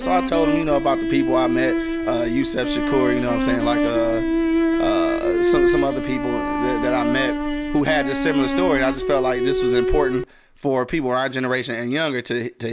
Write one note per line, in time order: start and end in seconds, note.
0.00 0.31 C4
0.31 0.64 D4
0.69 2.62 E4
2.62 3.25 D4
3.25 3.58 C4
3.60 3.92 D4
3.92 5.22 E4
5.22 5.87 F4
5.88 7.83 D4
7.83 8.97 C#4
8.97 10.24 F#4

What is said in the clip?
So I told him, you know, about the people I met, uh, Yusef Shakur, you know what I'm saying? Like, uh, uh, some, some other people that, that I met who had this similar story. I just felt like this was important for people our generation and younger to to